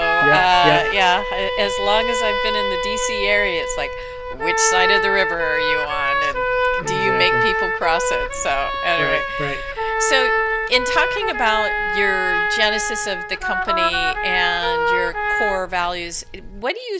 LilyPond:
\new Staff \with { instrumentName = "oboe" } { \time 4/4 \tempo 4 = 123 gis'4 cis''8 a'8 b'2~ | b'1~ | b'4 a'2 b'4 | cis''4 b'4 a'2 |
b'4 cis''2. | a'2 b'4 a'16 gis'8.~ | gis'2.~ gis'8 fis'8 | e'8 fis'8 gis'4 ais'4 gis'4 | }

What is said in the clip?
yep, uh, yep. yeah, as long as I've been in the DC area, it's like, which side of the river are you on? And do exactly. you make people cross it? So, anyway. Right, right. So, in talking about your genesis of the company and your core values, what do you